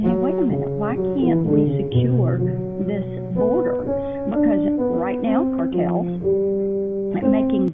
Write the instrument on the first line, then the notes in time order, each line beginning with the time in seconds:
tuba
0.03 F#3
0.49 C#3
0.96 F#3
1.22 E3
1.46 D3
1.67 C#3
1.93 B2
2.38 F#3
3.36 B3
3.86 C#4
4.33 D4
4.78 B3
5.26 C4
5.72 F3
6.22 G3
7.21 C4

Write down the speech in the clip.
hey, wait a minute, why can't we secure this border? Because right now, cartels making